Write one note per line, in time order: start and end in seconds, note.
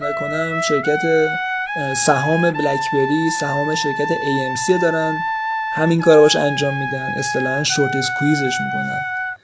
0.00 0.83 E5
0.83 1.66 F#5
1.66 2.52 G#5
2.53 5.96 A5
5.98 7.68 G#5
7.68 9.36 F#5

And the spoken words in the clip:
نکنم شرکت سهام بلکبری سهام شرکت AMC دارن. همین کار باش انجام میدن. اصطلاحا شورت اسکویزش می‌کنن.